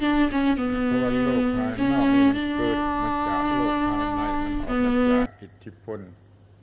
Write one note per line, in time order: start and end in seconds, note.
0.00 0.29 D4
0.31 0.56 C#4
0.56 1.73 B3
1.78 2.34 C#4
2.34 4.67 D4
4.67 5.26 B3